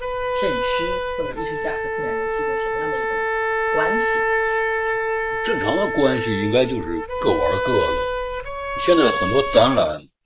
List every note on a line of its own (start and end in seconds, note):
0.00 1.35 B4
1.35 7.08 A4
7.08 8.43 B4
8.44 9.78 C#5